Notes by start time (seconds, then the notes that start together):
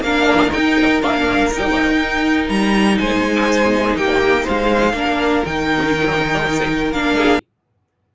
0.00 A#3 D4 A#4 F5
0.52 D#4 G5
1.02 A#3 D4 F5
1.52 D#4 G5
2.48 G3 A#5
2.98 G#3 C5 G#5
3.96 A#3 G4 G5
4.43 G#3 C5 F5
4.93 A#3 D4 A#4
5.45 D#3 D#4 G5
6.91 A#3 D4 F5
7.15 G#4